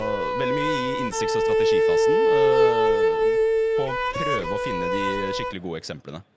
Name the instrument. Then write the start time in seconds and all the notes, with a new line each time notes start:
violin
0.00 B4
1.10 A4
3.87 B4
4.13 C#5
4.42 B4